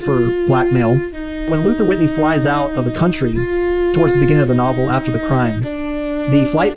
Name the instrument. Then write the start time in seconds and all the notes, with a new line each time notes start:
viola
0.00 F4
1.12 D#4
3.35 F4
4.47 D#4
5.63 D4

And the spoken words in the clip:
for blackmail. When Luther Whitney flies out of the country towards the beginning of the novel after the crime, the flight